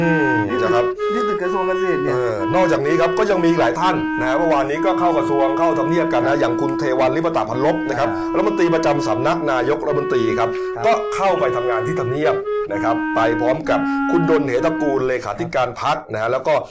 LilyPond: \new Staff \with { instrumentName = "clarinet" } { \time 4/4 \tempo 4 = 128 dis'4 fis'4 gis'4 fis'4~ | fis'4 e'4 fis'4 e'4 | dis'2 e'2~ | e'1 |
dis'4 e'2.~ | e'4 fis'2 gis'4 | fis'2 g'8 gis'8 dis'4~ | dis'4 cis'2 dis'4 | }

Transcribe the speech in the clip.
มที่ตึกนะครับที่ตึกกระทรวงเกษตรเนี่ยเออนอกจากนี้ครับก็ยังมีอีกหลายท่านนะฮะเมื่อวานนี้ก็เข้ากระทรวงเข้าทำเนียบกันนะอย่างคุณเทวันลิปตาพันลบนะครับอ่ารัฐมนตรีประจำสำนักนายกรัฐมนตรีครับครับก็เข้าไปทำงานที่ทำเนียบนะครับไปพร้อมกับคุณดนเหตระกูลเลขาธิการพักนะฮะแล้วก็